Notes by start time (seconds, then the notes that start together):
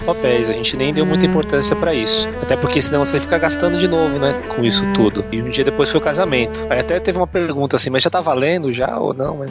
0.00 A3
0.73 G#3
0.93 F#3
1.41 G#3
1.88 A3
2.33 B3
2.81 C#4
3.25 D4
3.94 C#4
4.16 B3
4.45 A3
4.63 G3
5.11 A3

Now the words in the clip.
papéis. A gente nem deu muita importância pra isso, até porque senão você fica gastando de novo, né, com isso tudo. E um dia depois foi o casamento. Aí até teve uma pergunta assim, mas já tá valendo já ou não?